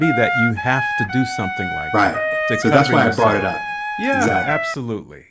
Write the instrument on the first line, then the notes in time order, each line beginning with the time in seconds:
trumpet
0.00 F5
0.55 G#5
1.08 F#5
2.13 D#5
2.62 F#5
3.18 G#5
4.22 F#5
4.48 E5